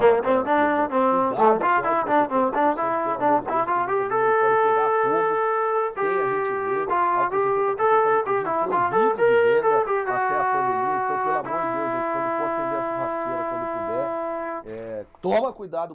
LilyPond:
\new Staff \with { instrumentName = "trombone" } { \time 4/4 \tempo 4 = 131 ais8 c'8 d'4 c'4 a8 f'8 | e'8 d'8 c'8 d'8 e'4 d'8 e'8 | f'8 g'8 a'2.~ | a'4 g'2 f'4 |
g'4 a'4 g'8 e'8 f'8 a'8 | ais'4 a'8 g'8 fis'2~ | fis'4 e'2.~ | e'1 | }